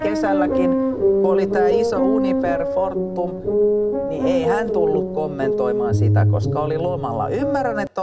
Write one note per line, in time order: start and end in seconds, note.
0.00 0.24 D#4
0.24 0.49 D4
0.49 0.98 C4
1.00 1.49 G3
1.50 1.70 G#3
1.70 1.94 A#3
1.95 2.44 C4
2.46 2.93 C#4
2.93 3.42 F#3
3.45 3.92 G#3
3.92 4.16 C#4
4.19 4.42 C4
4.42 4.67 A#3
4.67 4.90 G#3
4.90 5.40 F#3
5.41 5.89 G#3
5.89 6.38 G#2
6.43 7.37 C#3
7.37 7.86 C#4